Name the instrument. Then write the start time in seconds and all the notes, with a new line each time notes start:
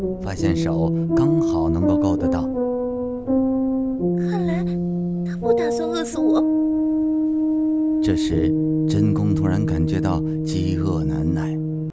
tuba
0.00 F#3
0.39 E3
1.08 E4
1.81 D4
2.21 C4
2.53 B3
3.26 C4
3.98 F3
5.42 A#3
6.12 D#4
8.32 D#3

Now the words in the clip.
发现手刚好能够够得到。看来他不打算饿死我。这时，真宫突然感觉到饥饿难耐，